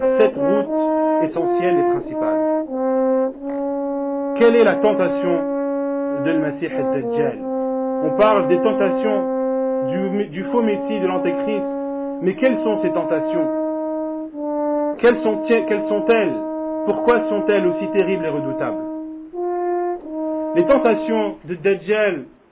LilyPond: \new Staff \with { instrumentName = "horn" } { \time 4/4 \tempo 4 = 90 c'8 cis'8 dis'4 f'4 dis'4 | c'4 cis'2.~ | cis'2 c'8 ais8 c'4~ | c'2.~ c'8 cis'8~ |
cis'2~ cis'8 dis'4.~ | dis'4. d'4 dis'4.~ | dis'1~ | dis'4 f'4 dis'2 | }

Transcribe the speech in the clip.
sept routes essentielles et principales. Quelle est la tentation de Masih al-Dajjal On parle des tentations du, du faux Messie, de l'Antéchrist, mais quelles sont ces tentations? Quelles sont-elles? Pourquoi sont-elles aussi terribles et redoutables? Les tentations de Dajjal